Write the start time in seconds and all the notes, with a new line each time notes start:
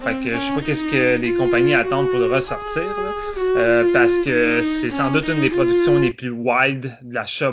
0.00 C4
0.31 C#4
0.61 D#4
1.25 F4
1.82 F#4
2.47 G#4
3.36 F#4
3.65 F4
4.27 D#4
4.90 C#4
5.22 D#4
5.50 F4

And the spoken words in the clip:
Fait que je sais pas qu'est-ce que les compagnies attendent pour le ressortir. Euh, parce que c'est sans doute une des productions les plus wide de la Shaw